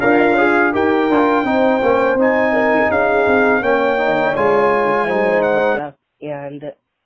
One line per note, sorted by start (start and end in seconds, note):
0.00 0.74 D4
0.00 0.72 F4
0.00 0.36 A#4
0.00 0.72 F5
0.37 0.73 G#4
0.72 1.09 D#4
0.72 1.09 G4
0.72 1.44 A#4
0.72 2.19 G5
1.09 1.44 D4
1.09 1.45 F4
1.44 1.80 C4
1.44 1.81 D#4
1.44 2.51 C5
1.82 2.14 A#3
1.82 2.18 C#4
2.14 2.86 C4
2.14 3.62 D#4
2.14 2.91 G#5
2.51 2.87 A#4
2.90 3.26 C#4
2.90 3.61 G#4
2.90 3.63 F5
3.26 3.61 C4
3.61 4.34 A#3
3.61 3.97 C#4
3.61 5.05 C#5
3.61 4.35 G5
3.97 4.33 D#4
4.35 5.79 G#3
4.35 5.08 F4
4.35 5.42 G#5
5.07 5.79 D#4
5.07 5.79 C5
5.42 5.78 F#5